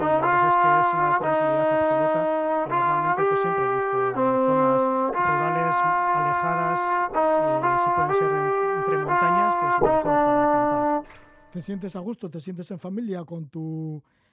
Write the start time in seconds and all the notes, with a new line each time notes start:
0.00 D#4
0.23 F4
1.21 D#4
2.70 F4
3.17 G4
4.14 C4
5.13 F4
7.14 D#4
7.62 F4
8.09 G4
9.08 F4
9.84 D#4
10.05 D4